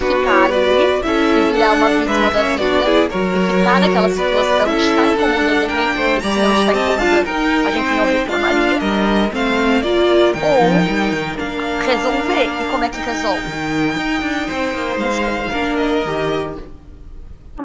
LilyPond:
<<
  \new Staff \with { instrumentName = "violin" } { \time 4/4 \tempo 4 = 116 b'8 cis''8 d''4 e''4 fis''4 | e''4 d''4 cis''2 | d''4 e''4 fis''4 g''4 | ais''4 a''4 g''2 |
f''4 dis''4 f''4 d''4 | g''2 f''2~ | f''4 g''2.~ | g''4 f''4. dis''4. | }
  \new Staff \with { instrumentName = "violin" } { \time 4/4 fis'4 b'4 a'2 | b'8 cis''8 fis'8 gis'8 ais'2 | b'4 a'2 ais'8 c''8 | d''4 dis''8 f''8 ais'4 c''4 |
f'4 ais'4 c''4 ais'4~ | ais'1~ | ais'1 | c''2 ais'2 | }
  \new Staff \with { instrumentName = "viola" } { \time 4/4 d'8 e'8 fis'4 e'4 d'4~ | d'8 cis'8 d'8 e'8 fis'2~ | fis'4 e'4 d'2 | g'4. f'8 dis'2 |
d'2 c'4 f'4 | dis'2 d'2~ | d'4 dis'2.~ | dis'2 d'4 g'4 | }
  \new Staff \with { instrumentName = "cello" } { \time 4/4 b2 cis'4 d'4 | gis8 ais8 b4 fis2 | b4 cis'4 d'4 ais8 a8 | g4 c'8 d'8 dis'4 c'4 |
d'4 g4 a4 ais4 | dis8 f8 g8 dis8 ais2~ | ais4 dis'4 dis4 dis'8 d'8 | c'8 ais8 gis4 ais4 dis4 | }
>>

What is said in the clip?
ficar ali e virar uma vítima da vida e ficar naquela situação que está incomodando a gente, porque se não está incomodando, a gente não reclamaria ou resolver. E como é que resolve? Buscando ajuda. Não,